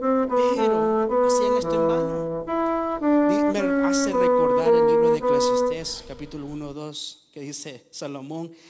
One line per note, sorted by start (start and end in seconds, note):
0.00 0.27 C4
0.28 0.55 B3
0.55 1.08 A3
1.08 1.61 B3
1.61 2.43 E3
2.46 3.00 E4
3.00 3.55 D4
3.56 4.10 C#4
4.10 4.63 B3
4.63 5.17 A#3
5.20 5.74 B3